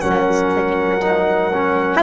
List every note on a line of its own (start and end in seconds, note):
0.00 2.02 F#3
0.00 1.00 C#4
0.00 2.01 A#4
0.00 2.01 F#5
1.01 1.51 D#4
1.53 2.02 C#4